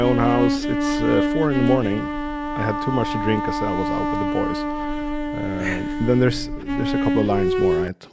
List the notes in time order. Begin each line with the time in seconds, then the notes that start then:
0.00 C#4
0.61 D4
1.49 C#4
1.82 D4
6.66 C#4
7.26 F#4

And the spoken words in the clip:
own house. It's uh, four in the morning. I had too much to drink as I was out with the boys. Uh, then there's there's a couple of lines more, right?